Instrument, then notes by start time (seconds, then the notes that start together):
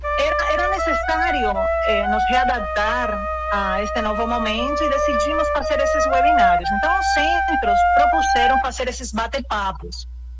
flute
0.03 D5
0.77 E5
1.03 F#5
1.54 E5
2.02 F#5
2.55 D#5
4.56 D5
5.60 D#5
6.09 F5
6.62 G5
7.63 F5
8.12 G5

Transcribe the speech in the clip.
era, era necessário eh, nos readaptar a este novo momento e decidimos fazer esses webinários. Então os centros propuseram fazer esses bate-papos.